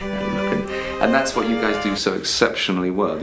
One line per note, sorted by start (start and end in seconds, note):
0.00 0.63 G3
0.00 1.30 G4
0.00 0.66 B4
0.00 0.65 D5
0.63 1.29 C4
0.63 1.32 C5
0.63 1.33 D#5
1.30 1.64 A#3
1.30 1.96 G#4
1.30 1.98 D5
1.30 1.98 F5
1.64 1.97 G#3